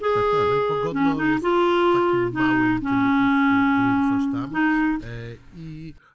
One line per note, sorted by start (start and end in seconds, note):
0.00 0.91 G#4
0.91 1.15 C#4
1.15 1.39 D#4
1.41 2.32 F4
2.32 2.79 D#4
2.81 4.47 C#4
4.51 4.98 D#4